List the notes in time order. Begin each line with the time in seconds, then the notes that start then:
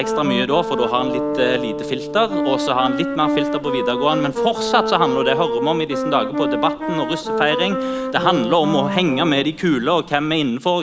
0.00 A3
0.22 G3
0.48 A3
0.93 D3
2.27 D4
2.74 C#4
3.19 D4
3.62 B3
4.08 C4
4.34 A#3
4.53 A3
4.96 A#3
5.89 C4
6.31 D4
6.79 D#4
7.24 A3
7.48 B3
7.69 C4
8.15 F3
8.60 G3
9.03 C3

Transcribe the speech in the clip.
ekstra mye da, for da har en litt eh, lite filter. Og så har en litt mer filter på videregående. Men fortsatt så handler det hører vi om i disse dager på debatten og russefeiring. Det handler om å henge med de kule, og hvem er innenfor